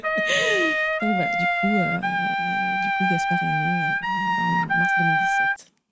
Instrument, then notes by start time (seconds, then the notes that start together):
trumpet
0.03 D#5
0.99 F5
2.01 G5
4.02 A#5
4.68 G5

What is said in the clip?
Donc voilà, du coup, du coup Gaspard est né bah, en mars 2017.